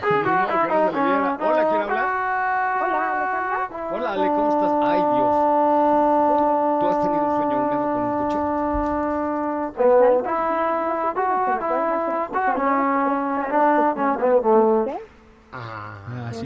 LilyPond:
\new Staff \with { instrumentName = "trombone" } { \time 4/4 \tempo 4 = 129 gis'8 fis'8 e'8 dis'8 cis'4 dis'4 | fis'1 | e'4 d'2.~ | d'1~ |
d'1~ | d'4 b4 e'2 | fis'4 e'4. fis'8 cis'4~ | cis'4 d'4 cis'8 b8 a4 | }